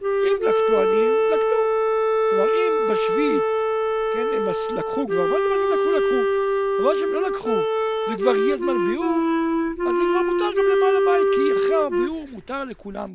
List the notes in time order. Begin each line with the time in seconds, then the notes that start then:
0.00 G4
0.39 A4
5.07 G4
7.42 A4
8.18 G4
8.57 F4
8.97 E4
9.76 F4
10.52 G4
11.88 F4